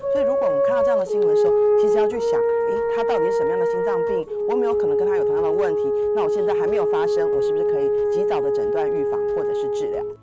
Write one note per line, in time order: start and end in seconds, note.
0.00 1.06 C#5
1.06 2.12 G#4
2.12 4.26 A#4
4.27 10.16 G#4